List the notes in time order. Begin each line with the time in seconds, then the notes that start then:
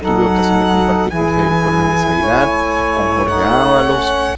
0.00 F#3 D#4 A4 F#5
1.10 E3 E4 G#4 G#5
2.19 A3 C#5
3.27 D#4 F#5
3.84 C#4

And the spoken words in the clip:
Tuve ocasión de compartir con Federico Hernández Aguilar, con Jorge Ábalos,